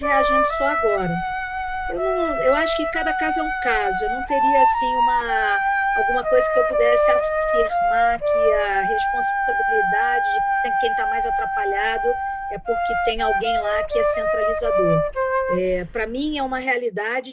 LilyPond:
\new Staff \with { instrumentName = "flute" } { \time 4/4 \tempo 4 = 123 d''4 e''4 fis''2 | e''2 fis''2~ | fis''8. a''4 ais''4 g''4~ g''16~ | g''8. dis''4 d''4 dis''4 f''16~ |
f''8. d''4 g''2~ g''16~ | g''1~ | g''2 f''4 g''8 f''8 | dis''8 d''8 dis''4 d''4 c''4 | }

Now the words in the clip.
reagindo só agora. Eu não, eu acho que cada caso é um caso. Eu não teria assim uma alguma coisa que eu pudesse afirmar que a responsabilidade de quem está mais atrapalhado é porque tem alguém lá que é centralizador. É, Para mim, é uma realidade